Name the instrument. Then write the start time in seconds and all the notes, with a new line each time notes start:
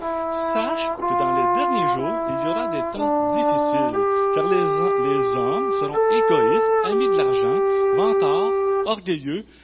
trombone
0.00 E4
1.00 F4
1.98 E4
2.96 D4
3.93 G4
5.93 A4
6.89 G4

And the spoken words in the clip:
Sache que dans les derniers jours, il y aura des temps difficiles, car les, hommes seront égoïstes, amis de l'argent, vantards, orgueilleux,